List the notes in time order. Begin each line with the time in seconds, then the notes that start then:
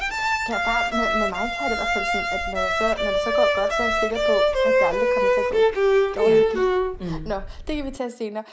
0.00 G5
0.10 A5
0.51 F5
0.91 E5
1.34 F5
2.54 E5
2.97 D5
3.70 E5
4.15 D5
4.53 C5
4.91 B4
5.52 A4
5.74 G4
6.17 A4
6.54 F#4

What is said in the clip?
Det er bare, med, med mig så er det i hvert fald sådan, at når, jeg så, når det så går godt, så er jeg sikker på, at det aldrig kommer til at gå dårligt ja. igen. Mm. Nå, det kan vi tage senere.